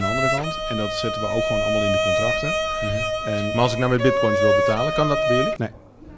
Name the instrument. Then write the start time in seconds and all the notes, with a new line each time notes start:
violin
0.00 E5
0.43 D#5
3.98 C#5
4.76 D#5